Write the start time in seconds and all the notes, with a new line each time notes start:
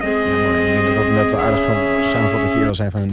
0.00 G#3 C4 G#4 D#5
1.36 C#3 C#4 E5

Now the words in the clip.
Ja, mooi. Ik denk dat dat inderdaad wel aardig van samenvat wat je eerder al zei van